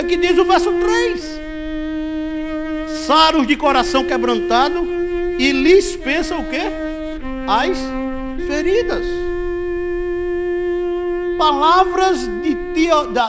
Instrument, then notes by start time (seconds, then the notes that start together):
viola
0.00 F4
1.20 D#4
3.62 F4
5.99 D#4
7.21 C4
8.38 F4